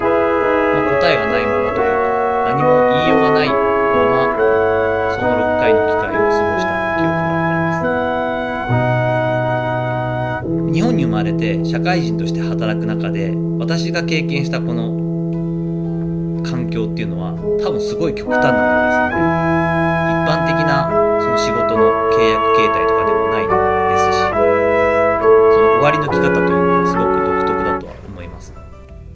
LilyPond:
<<
  \new Staff \with { instrumentName = "trumpet" } { \time 4/4 \tempo 4 = 69 e''2. dis''4 | cis''4 fis''2 gis''4~ | gis''4 fis''2. | e''1~ |
e''1~ | e''4 fis''4 gis''2 | e''4 cis''2 d''4 | e''4 cis''4 b'8 cis''8 a'4 | }
  \new Staff \with { instrumentName = "horn" } { \time 4/4 b'4 cis''2 b'8 a'8 | gis'4 cis''4 b'2~ | b'1~ | b'1~ |
b'1~ | b'1~ | b'4 a'2. | b'4 a'4 gis'4 fis'4 | }
  \new Staff \with { instrumentName = "trombone" } { \time 4/4 gis'2 fis'2 | e'2 dis'4 e'4~ | e'2 dis'2 | gis'1~ |
gis'1~ | gis'4 dis'4 e'2~ | e'2. fis'4 | e'2 cis'2 | }
  \new Staff \with { instrumentName = "tuba" } { \time 4/4 e'8 dis'8 cis'8 b8 ais4 b8 c'8 | cis'8 b8 a4 b8 a8 gis8 fis8 | e4 b4 b,2 | e1~ |
e1 | gis4 b4 e2 | gis4 a4. gis8 fis4 | gis4 a4 f4 fis4 | }
>>